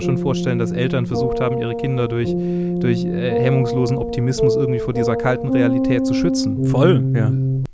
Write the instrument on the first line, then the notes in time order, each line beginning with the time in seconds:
tuba
0.00 F3
1.13 A#3
2.23 F3
3.28 A#3
4.36 A3
4.94 A#3
5.47 C4
6.56 C3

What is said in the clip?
schon vorstellen, dass Eltern versucht haben, ihre Kinder durch, durch äh, hemmungslosen Optimismus irgendwie vor dieser kalten Realität zu schützen. Voll, ja.